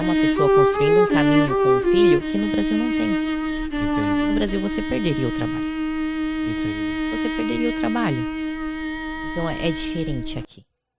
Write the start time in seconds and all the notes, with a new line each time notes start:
0.00 D#4
0.35 G4
0.73 G#4
1.10 D4
1.48 G4
1.83 F4
2.20 D#4
3.70 D4
4.48 D#4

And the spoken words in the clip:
uma pessoa construindo um caminho com um filho que no Brasil não tem. Entendo, No Brasil você perderia o trabalho. Entendo, Você perderia o trabalho. Então é, é diferente aqui.